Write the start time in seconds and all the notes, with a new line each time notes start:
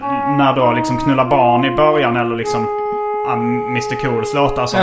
0.00 C#4
0.57 D#4
1.22 F4
2.40 G#4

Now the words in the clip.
när då liksom knulla barn i början eller liksom ja, Mr Cools låtar så Ja.